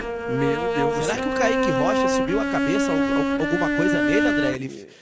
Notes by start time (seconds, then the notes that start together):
0.00 A#3
1.17 C4
2.28 C#4
3.40 D4